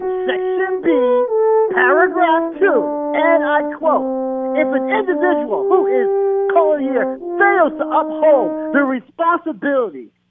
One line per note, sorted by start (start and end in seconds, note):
0.00 0.84 F#4
0.86 1.28 B4
1.28 1.68 A4
1.68 2.10 F#4
2.10 2.52 E4
2.54 3.80 D4
3.81 5.08 C4
5.08 5.48 D4
5.48 6.75 G4
6.76 7.18 C4
7.20 7.62 F4
7.63 8.88 D#4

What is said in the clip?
Section B, Paragraph 2, and I quote, if an individual who is a year fails to uphold the responsibility,